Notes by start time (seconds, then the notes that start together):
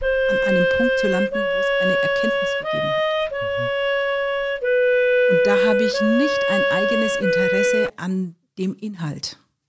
0.01 C5
1.31 C#5
2.63 D#5
3.30 C#5
4.61 B4
5.93 C#5
7.22 B4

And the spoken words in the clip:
an einem Punkt zu landen, wo es eine Erkenntnis gegeben hat. Mhm. Und da habe ich nicht ein eigenes Interesse an dem Inhalt.